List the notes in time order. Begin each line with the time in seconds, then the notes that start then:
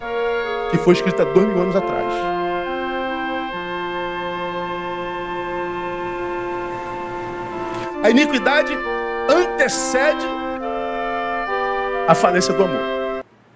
0.00 A#3 A#4 C#5 F5
0.44 G#4
0.90 G4 C5 E5
1.75 A3 F4 F5
2.21 F3
2.63 C4 G5
3.05 E4
3.51 F3 F4 A5
6.14 F4
7.50 E4
7.92 D4 D5
8.38 C4
8.83 A#3 G5
9.69 C4 E4 C5
10.59 A4 D5 F5
11.45 B3 G4 G5
11.92 F5
12.33 C4 C5 E5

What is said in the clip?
Que foi escrita dois mil anos atrás. A iniquidade antecede a falência do amor.